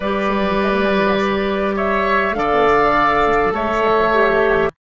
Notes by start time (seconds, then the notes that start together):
0.00 G3 G4 B4 D5
1.75 C#5 E5
2.34 D3 A4 D5 F5
3.51 A3 C#5 E5
4.13 G4